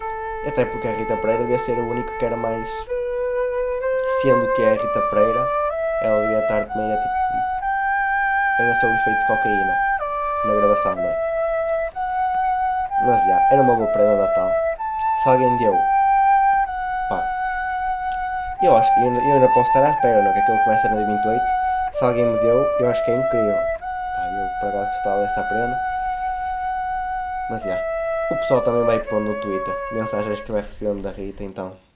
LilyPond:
\new Staff \with { instrumentName = "flute" } { \time 4/4 \tempo 4 = 63 a'2. b'4 | c''4 d''4 e''4 fis''4 | g''2~ g''8 d''4 e''8~ | e''8 fis''4 g''4 e''4 a''8~ |
a''8 g''4 fis''2 g''8 | a''4 g''4 fis''4 d''4 | e''4 fis''2.~ | fis''4 e''4 d''8 cis''4. | }